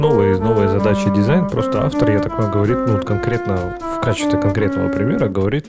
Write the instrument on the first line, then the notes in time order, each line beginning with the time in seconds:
bassoon
0.00 A#3
0.39 A3
0.76 G3
1.55 C4
1.91 D4
2.28 E4
2.66 C4
3.04 F4
3.80 E4
4.17 D4
4.55 C#4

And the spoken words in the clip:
новые, новые задачи дизайн. Просто автор, я так понимаю, говорит, ну, конкретно, в качестве конкретного примера, говорит,